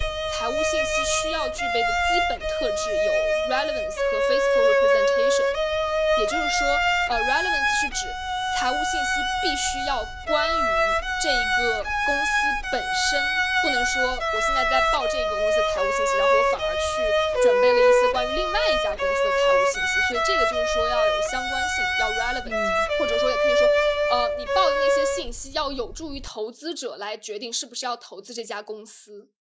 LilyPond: \new Staff \with { instrumentName = "violin" } { \time 4/4 \tempo 4 = 76 dis''2 f''4 dis''4~ | dis''4 cis''2 dis''4 | f''4 gis''4 fis''2~ | fis''4 e''4 fis''4 gis''4 |
fis''2 e''4 dis''4 | cis''4 dis''4 b'4 dis''4 | cis''4 fis''8 e''8 dis''4 fis''4~ | fis''8 e''8 d''2 cis''4 | }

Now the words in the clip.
财务信息需要具备的基本特质有 relevance 和 faithful representation。也就是说，呃，relevance 是指财务信息必须要关于这一个公司本身，不能说我现在在报这个公司的财务信息，然后我反而去准备了一些关于另外一家公司的财务信息，所以这个就是说要有相关性，要 relevant，、嗯或者说也可以说，呃，你报的那些信息要有助于投资者来决定是不是要投资这家公司。